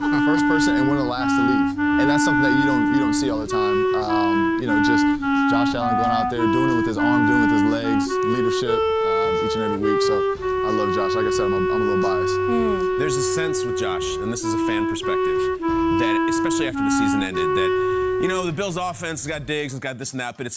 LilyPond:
\new Staff \with { instrumentName = "clarinet" } { \time 4/4 \tempo 4 = 104 d'2 cis'4 d'4~ | d'2 fis'4 e'4 | d'4 cis'4 b4 e'4 | d'4. cis'8 fis'4 a'4~ |
a'4 g'4 fis'2~ | fis'1~ | fis'4 e'4 fis'4 e'4~ | e'4 cis'4 fis'2 | }